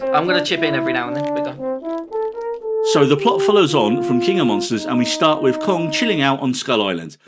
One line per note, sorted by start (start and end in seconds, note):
0.00 0.25 C4
0.25 0.51 D4
0.52 1.04 E4
1.04 1.56 D4
1.57 1.81 C4
1.81 2.07 E4
2.10 2.34 A4
2.34 2.60 A#4
2.61 3.13 A4
3.15 3.65 G4
3.65 4.69 F4
4.69 6.26 D#4